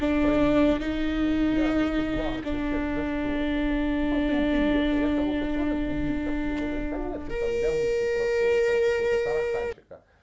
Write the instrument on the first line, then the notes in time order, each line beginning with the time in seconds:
viola
0.00 D4
0.79 D#4
2.43 D4
7.29 A#4